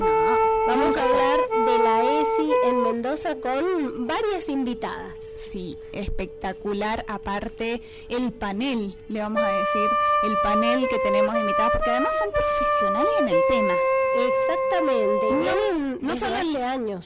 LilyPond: \new Staff \with { instrumentName = "saxophone" } { \time 4/4 \tempo 4 = 122 a'2 b'4 a'4~ | a'4 b'4 a'2~ | a'1~ | a'1~ |
a'2. d''4~ | d''2 c''4 d''4 | dis''4 d''2 c''4~ | c''1 | }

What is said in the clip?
No. Vamos a hablar de la ESI en Mendoza con varias invitadas. Sí, espectacular. Aparte, el panel, le vamos a decir, el panel que tenemos invitadas, porque además son profesionales en el tema. Exactamente, no, no solo hace años.